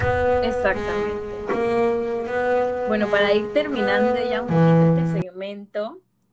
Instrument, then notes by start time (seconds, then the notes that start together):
double bass
0.00 B3
0.74 G#3
1.52 A#3
2.26 B3
3.00 G#3
3.75 B3
4.49 E3